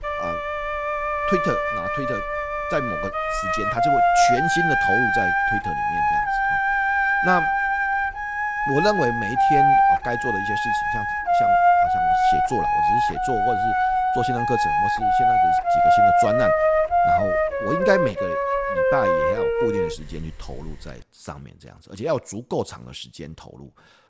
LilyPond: \new Staff \with { instrumentName = "flute" } { \time 4/4 \tempo 4 = 96 d''1~ | d''4 dis''4 f''4 g''4~ | g''4 gis''4 g''2~ | g''4 gis''2 g''4 |
gis''2 f''4 fis''4 | gis''4 fis''2 gis''4 | fis''4 f''4 dis''4 f''8 dis''8 | cis''8 c''8 cis''4 c''4 ais'4 | }